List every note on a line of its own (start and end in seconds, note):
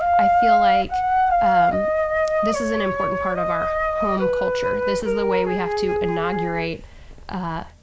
0.00 0.83 F5
0.89 1.30 F#5
1.30 1.71 F5
1.71 2.53 D#5
2.53 3.34 C#5
3.34 4.18 D#5
4.19 5.02 B4
5.04 5.45 A#4
5.45 6.70 G#4